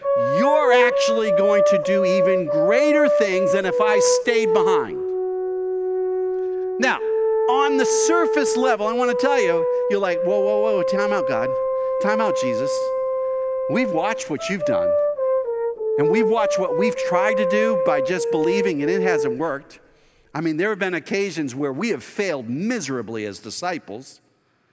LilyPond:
\new Staff \with { instrumentName = "horn" } { \time 4/4 \tempo 4 = 99 cis''4 b'8 cis''8 d''4 cis''4 | d''4. cis''8 b'4 a'4 | fis'2.~ fis'8 a'8~ | a'2~ a'8 b'4.~ |
b'8 c''2.~ c''8~ | c''2.~ c''8. e''16 | d''4 c''8 ais'8 a'4 d''8 b'8 | c''2 ais'4 a'4 | }